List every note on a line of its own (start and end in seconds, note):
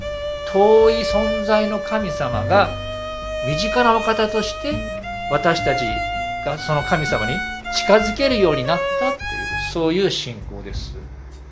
0.00 2.63 D5
2.63 5.00 D#5
5.03 6.56 F5
6.56 7.61 F#5
7.64 8.17 F5
8.18 8.65 D#5
8.65 9.17 C#5
9.19 9.72 G#5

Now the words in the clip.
遠い存在の神様が身近なお方として私たちがその神様に近づけるようになったというそういう信仰です。